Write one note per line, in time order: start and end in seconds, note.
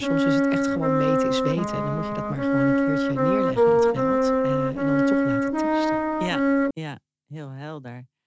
0.00 0.79 C#4
0.80 1.55 C4
1.55 2.34 G#3
2.35 3.14 C#4
3.14 3.54 C4
3.55 3.94 A#3
3.94 4.73 C4
4.74 5.52 C#4
5.52 6.30 D#4
6.30 6.70 C#4